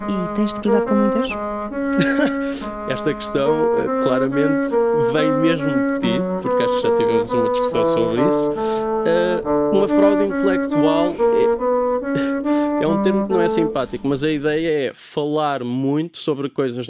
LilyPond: \new Staff \with { instrumentName = "bassoon" } { \time 4/4 \tempo 4 = 140 gis4. ais8 c'4 gis4 | cis'2 gis2 | ais4 c'4 cis'4 ais4 | c'4 cis'4 fis4 b4 |
ais4 b4 e4 d4 | a2 d4 d'4 | cis'4 d'4 ais4 b4 | cis'4 d'4 g4 a4 | }